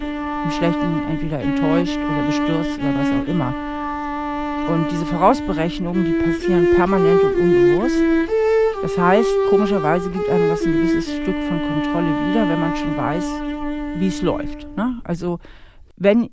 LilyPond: \new Staff \with { instrumentName = "viola" } { \time 4/4 \tempo 4 = 129 d'2. cis'4 | d'2 cis'4 d'4~ | d'1~ | d'8. e'4 f'4 g'4 f'16~ |
f'8. e'4 a'4 g'4~ g'16~ | g'4.~ g'16 gis'4 e'4 d'16~ | d'1~ | d'1 | }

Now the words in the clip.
im Schlechten entweder enttäuscht oder bestürzt oder was auch immer. Und diese Vorausberechnungen, die passieren permanent und unbewusst. Das heißt, komischerweise gibt einem das ein gewisses Stück von Kontrolle wieder, wenn man schon weiß, wie es läuft. Ne? Also wenn